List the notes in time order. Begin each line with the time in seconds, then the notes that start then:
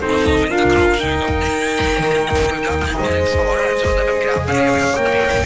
0.00 C4 D#4 A4 C5
0.26 D#5
0.49 D4 F4 A#4 F5
0.99 D#4 G5
1.98 D#3
2.97 G#3 C5 D#5
3.46 G#4
4.46 C#4 C#5 F5
4.96 A#3 A#4 G5